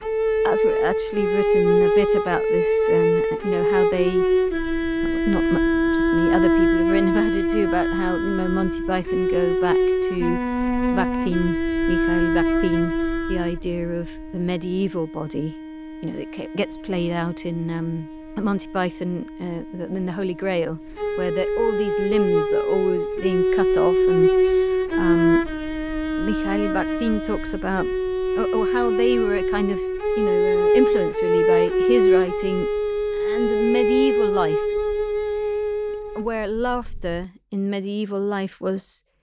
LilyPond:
\new Staff \with { instrumentName = "viola" } { \time 4/4 \tempo 4 = 53 a'4 gis'4 a'4 gis'8 fis'8 | e'1 | fis'4 b4 e'2 | dis'1~ |
dis'2~ dis'8 gis'4.~ | gis'8 fis'4. e'8 dis'4.~ | dis'8 fis'2 gis'4 a'8 | fis'8 gis'2.~ gis'8 | }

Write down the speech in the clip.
I've actually written a bit about this and you know how they not just me other people have written about it too about how you know Monty Python go back to Bakhtin Mikhail Bakhtin the idea of the medieval body you know it gets played out in um, Monty Python uh, in the Holy Grail where all these limbs are always being cut off and um, Mikhail Bakhtin talks about or, or, how they were a kind of you know uh, influenced really by his writing and medieval life where laughter in medieval life was